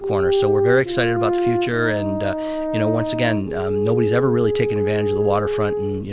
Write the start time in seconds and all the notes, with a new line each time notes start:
0.00 G4
0.85 F4
1.70 D#4
3.45 G#4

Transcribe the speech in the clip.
corner. So we're very excited about the future. And uh, you know once again um, nobody's ever really taken advantage of the waterfront. And you